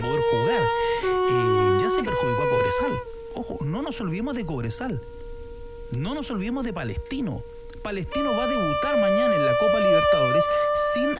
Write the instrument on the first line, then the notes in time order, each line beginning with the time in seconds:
violin
0.00 A#4
1.02 F#4
2.05 B4
3.03 A#4
8.11 D5